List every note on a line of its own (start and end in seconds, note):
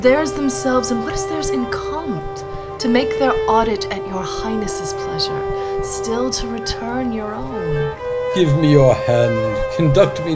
0.02 2.79 G4
2.79 3.73 A4
3.76 7.49 G4
7.49 7.96 A4
7.98 8.44 B4
8.44 10.31 C5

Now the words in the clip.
theirs themselves, and what is theirs in compt? To make their audit at your highness's pleasure, still to return your own. Give me your hand, conduct me